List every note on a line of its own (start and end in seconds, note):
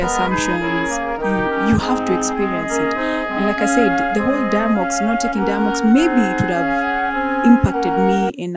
0.00 0.58 G#3
0.00 0.29 B3
0.00 0.29 A#4
0.00 0.58 B4
0.29 0.59 D#4
0.29 1.19 G#4
0.59 1.16 C#3
0.59 0.88 E4
0.59 1.78 A#4
0.88 1.18 A#3
1.16 1.75 D#3
1.16 1.48 D#4
1.16 1.79 G4
1.48 1.77 C#4
1.76 2.36 G#2
1.76 2.65 C4
1.76 2.34 D#4
1.76 2.40 G#4
2.34 2.67 G#3
2.34 5.31 G#4
2.34 3.57 D#5
2.65 2.95 A#3
2.65 2.94 C#4
2.94 3.24 C4
2.94 3.24 D#4
3.26 3.55 G#3
3.26 3.54 C4
3.54 4.14 C#4
3.54 4.15 F5
4.14 4.73 G#3
4.14 4.75 C4
4.14 4.74 D#5
4.74 5.34 C#4
4.74 5.96 C#4
4.74 5.34 F5
5.34 5.92 A#3
5.34 5.94 A#4
5.34 6.54 F#5
5.92 6.51 C4
5.92 6.54 D#4
5.92 7.74 G#4
6.51 7.11 C#4
6.51 8.30 C#4
6.51 6.81 F5
6.81 7.11 F#5
7.12 7.72 C4
7.12 7.71 G#5
7.71 8.30 A#3
7.71 8.30 A#4
7.71 8.30 F#5